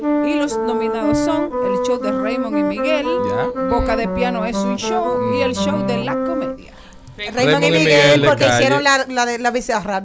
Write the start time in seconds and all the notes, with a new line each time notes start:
0.00 D4
0.48 A3
0.99 D4
1.49 B3
1.99 C4
2.50 D4
2.75 C4
3.02 B3
3.54 C4
4.02 F#3
4.51 G3
4.81 A3
5.01 B3
5.55 G3
6.06 C4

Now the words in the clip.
Y los nominados son el show de Raymond y Miguel, Ya. Boca de Piano es un show y el show de la comedia. Raymond y Miguel, porque hizieron la, la de la bizarra.